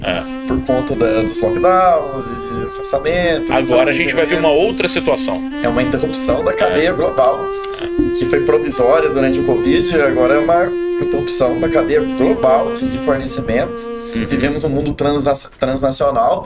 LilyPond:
\new Staff \with { instrumentName = "viola" } { \time 4/4 \tempo 4 = 131 c'4. d'8 e'4 f'4 | g'2. e'4~ | e'4 d'4 c'2 | d'4 c'4 a'4 g'4~ |
g'4 f'2 g'4 | f'2 e'4 f'4~ | f'4 e'4 c'4 ais4 | c'4 ais2. | }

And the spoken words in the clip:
É. Por conta da- dos lockdowns, de, de afastamento. Agora a gente vai ver uma outra situação. É uma interrupção da cadeia global, que foi provisória durante o Covid, agora é uma interrupção da cadeia global de, de fornecimentos. Uhum. Vivemos um mundo transna- transnacional.